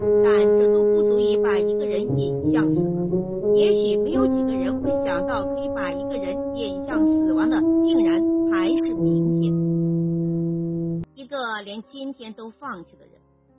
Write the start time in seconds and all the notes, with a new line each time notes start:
0.00 G#3
2.08 C#3
2.42 D#3
2.75 F3
3.10 F#3
3.41 G#3
4.12 C4
4.83 C#4
6.91 D#4
7.60 E4
8.96 E3